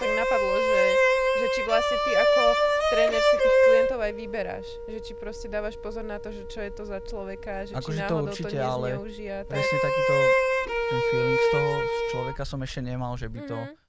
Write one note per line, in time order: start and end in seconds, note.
0.00 1.68 C5
1.69 2.80 D5
2.80 3.08 D#5
3.11 3.38 D5
3.38 3.94 C5
3.94 9.54 A#4
9.54 10.66 C5
10.67 12.35 A#4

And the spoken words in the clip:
tak napadlo, že, že či vlastne ty ako tréner si tých klientov aj vyberáš. Že či proste dávaš pozor na to, že čo je to za človeka, že Akože či to náhodou to, určite, ale nezneužia. Tak. Presne takýto ten feeling z toho z človeka som ešte nemal, že by to Mhm.